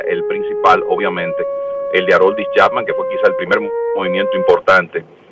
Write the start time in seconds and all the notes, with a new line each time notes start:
0.00 G#4
1.15 C#5
2.87 C5
3.46 A#4
4.02 C5